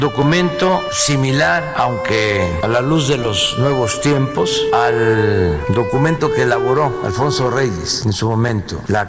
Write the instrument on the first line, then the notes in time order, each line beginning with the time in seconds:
violin
0.00 D5
1.27 C5
3.15 D5
4.37 A4
5.58 B4
6.22 A4
6.50 G4
6.81 F#4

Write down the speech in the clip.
documento similar, aunque a la luz de los nuevos tiempos, al documento que elaboró Alfonso Reyes en su momento, la